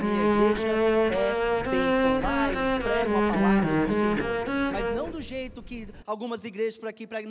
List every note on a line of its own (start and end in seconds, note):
0.00 0.56 G#3
0.57 1.12 A3
1.13 1.65 A#3
1.65 2.20 C4
2.25 2.53 C#4
2.53 2.80 C4
2.80 3.05 A#3
3.05 3.33 G#3
3.35 3.63 G3
3.63 3.88 D#3
3.88 4.16 G#3
4.20 4.46 A#3
4.46 4.74 C#4
4.74 5.02 A#3